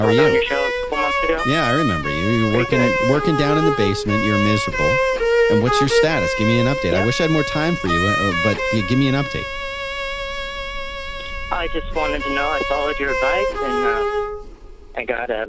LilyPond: \new Staff \with { instrumentName = "viola" } { \time 4/4 \tempo 4 = 133 ais'4 b'4 cis''4 dis''4~ | dis''8 cis''4. c''4 gis'4~ | gis'4 cis''4. c''4 ais'8~ | ais'8 gis'8 ais'8 c''2 cis''8~ |
cis''4. dis''4 cis''8 c''8 cis''8~ | cis''1~ | cis''2~ cis''8 c''8 cis''4~ | cis''4 c''4 gis'2 | }